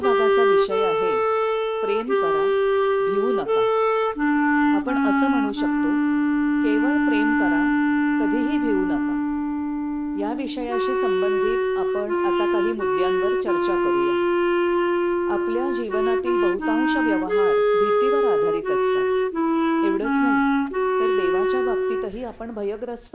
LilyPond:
\new Staff \with { instrumentName = "clarinet" } { \time 4/4 \tempo 4 = 87 g'4 a'2 g'4~ | g'4 a'4 d'4 cis'4 | d'1~ | d'2.~ d'8 fis'8~ |
fis'4. f'4 fis'4 f'8~ | f'2. fis'8 f'8 | dis'4 gis'2 fis'4 | e'4 cis'4 fis'2 | }